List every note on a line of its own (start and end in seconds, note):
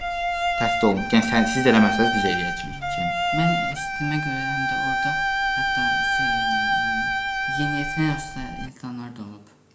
0.00 0.94 F5
0.96 2.81 G5
2.81 3.75 F5
3.75 8.67 G5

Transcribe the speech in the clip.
Təhdid olunub. Yəni sən siz eləməsəz biz eləyəcəyik kimi. Mən eşitdiyimə görə həm də orada hətta şey yəni yeniyetmə yaşda insanlar da olub.